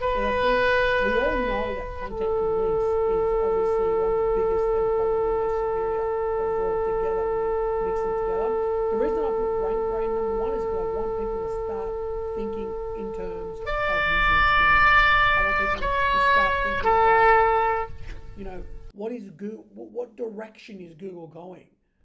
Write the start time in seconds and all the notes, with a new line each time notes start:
0.00 B4
2.10 A4
13.66 D5
15.81 C#5
16.83 A4